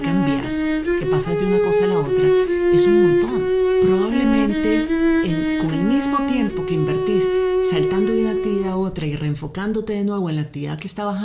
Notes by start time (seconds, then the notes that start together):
0.00 C#4
0.43 D#4
0.84 F4
1.02 F#4
1.24 G#4
2.06 F#4
2.46 F4
3.28 F#4
4.10 C#4
4.49 D#4
4.86 E4
5.27 D#4
5.69 C#4
6.49 F#4